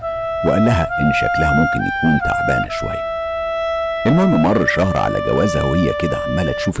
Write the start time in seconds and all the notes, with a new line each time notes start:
0.00 E5
0.88 F5
1.78 G5
2.20 F5
2.68 E5
4.47 D5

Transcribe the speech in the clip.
وقال لها إن شكلها ممكن يكون تعبانة شوية. المهم مر شهر على جوازها وهي كده عمالة تشوف